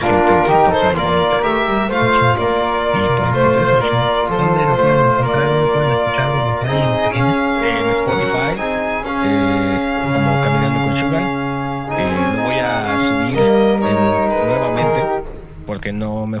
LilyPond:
<<
  \new Staff \with { instrumentName = "violin" } { \time 4/4 \tempo 4 = 126 ais'4. c''8 d''4 e''4 | f''4 d''2 c''4 | d''4 c''2 d''4~ | d''2 dis''4 f''4~ |
f''4 fis''4 gis''4 f''4~ | f''1~ | f''4 gis''4. fis''8 f''4 | dis''4 cis''4 b'4 ais'4 | }
  \new Staff \with { instrumentName = "flute" } { \time 4/4 f'4 g'8 a'8 ais'2 | c''4 ais'2 c''4 | ais'4 a'4 c''4 ais'4~ | ais'2 gis'2 |
ais'2 gis'2~ | gis'1~ | gis'1 | ais'2~ ais'8 gis'4 g'8 | }
  \new Staff \with { instrumentName = "trombone" } { \time 4/4 d'4 dis'4 f'4 g'4 | f'1~ | f'1~ | f'2 dis'4 cis'4~ |
cis'2 dis'4 cis'4~ | cis'1~ | cis'4 dis'8 cis'8 dis'4 cis'4 | ais4 dis'2. | }
  \new Staff \with { instrumentName = "double bass" } { \time 4/4 ais4 dis4 ais4 a8 g8 | a4 ais2 a4 | ais4 f4 a4 ais4~ | ais2 c'4 cis'4 |
ais4 fis4 c'4 cis'4~ | cis'4 cis2.~ | cis4 c'2 cis'4 | g2 gis4 dis4 | }
>>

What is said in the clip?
gente exitosa y bonita. Qué chingón, güey. Qué Y chingón, pues es eso. chingón. ¿Dónde lo pueden encontrar? ¿Dónde pueden escuchar de lo que hay y lo que viene? En Spotify, eh, como Caminando con Sugar, eh, lo voy a subir en, nuevamente porque no me